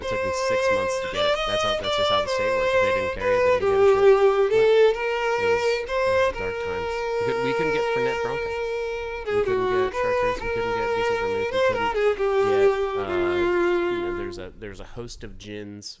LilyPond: \new Staff \with { instrumentName = "violin" } { \time 4/4 \tempo 4 = 133 c''2~ c''8 d''8 dis''4 | d''4 c''2 b'4 | g'2 a'4 ais'4~ | ais'4 c''4 ais'2~ |
ais'1~ | ais'8 gis'8 fis'4 b'4 ais'4~ | ais'4. c''8 ais'8 gis'8 g'4~ | g'4 f'2. | }